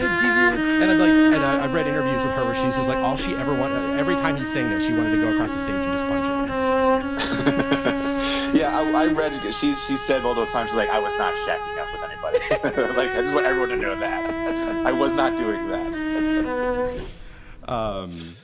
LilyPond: \new Staff \with { instrumentName = "cello" } { \time 4/4 \tempo 4 = 113 f'4 dis'4. cis'8 c'4~ | c'2 cis'2~ | cis'16 dis'2 cis'4.~ cis'16~ | cis'16 c'4 cis'2~ cis'8.~ |
cis'16 dis'4 gis'2~ gis'8.~ | gis'1 | fis'2 e'2~ | e'2 dis'4 b4 | }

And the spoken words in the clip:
to do and i'm like and I, have read interviews with her where she's just like all she ever want every time he's saying that she wanted to go across the stage and just punch him yeah, I, I, read. She she said multiple times, she's like, "I was not shacking up with anybody." like, I just want everyone to know that I was not doing that. Um,